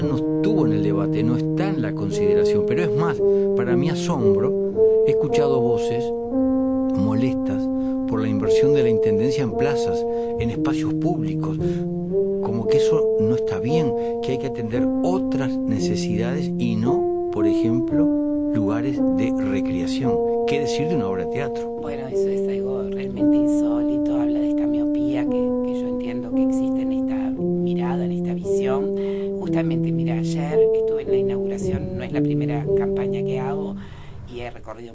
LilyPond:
\new Staff \with { instrumentName = "tuba" } { \time 4/4 \tempo 4 = 57 dis2 gis4 g8 f8 | g8 a8 ais4 c'2 | a4 ais4 dis4 f8 g8 | a4 ais4 c'4 f4 |
f'8 e'8 d'4 c'4 ais4~ | ais4 g4 d'2 | b4 c'4 f4 g4 | e4 a8 g8 fis8 d8 g4 | }